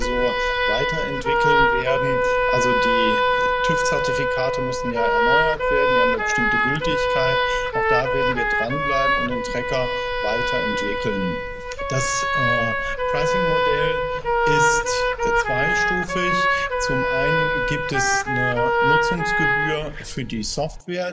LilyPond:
\new Staff \with { instrumentName = "oboe" } { \time 4/4 \tempo 4 = 97 b'2 ais'4 b'4~ | b'1 | ais'4 b'4 gis'4 b'4~ | b'8 a'8 b'8 gis'8 cis''4 b'4~ |
b'2. cis''4~ | cis''4 b'2 ais'4 | b'8 ais'8 gis'4 cis''4 b'4~ | b'4 g'8 gis'8 ais'4 gis'4 | }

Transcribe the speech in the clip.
so weiterentwickeln werden. Also die TÜV-Zertifikate müssen ja erneuert werden, die haben eine bestimmte Gültigkeit. Auch da werden wir dranbleiben und den Tracker weiterentwickeln. Das äh, Pricing-Modell ist äh, zweistufig. Zum einen gibt es eine Nutzungsgebühr für die Software,